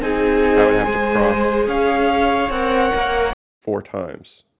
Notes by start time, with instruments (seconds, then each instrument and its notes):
0.00 cello C4, viola D#4 G#4, violin G#5
0.83 cello G#3, viola G#4 C5
1.67 cello C#4, viola C#5, violin F5
2.49 cello C4, viola A#4, violin F#5
2.94 cello A#3